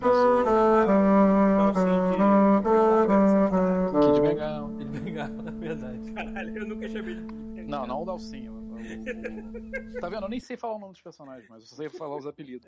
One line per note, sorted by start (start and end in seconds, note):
0.02 0.44 B3
0.44 0.85 A3
0.85 1.72 G3
1.74 2.17 F#3
2.17 2.60 G3
2.63 3.07 A3
3.07 3.50 G3
3.50 3.91 F#3
3.91 4.34 D3
4.34 10.41 A3